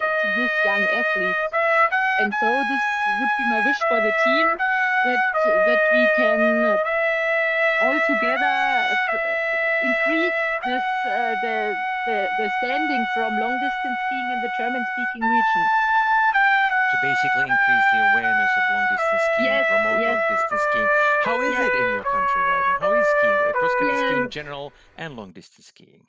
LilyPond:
\new Staff \with { instrumentName = "trumpet" } { \time 4/4 \tempo 4 = 79 dis''2 e''8 fis''8 gis''4~ | gis''4 e''4 fis''4 dis''4~ | dis''4 e''2 fis''4 | e''2 fis''2~ |
fis''1 | a''4. g''8 fis''4 g''4 | fis''4 e''2 d''4 | b'4 cis''4 d''4 b'4 | }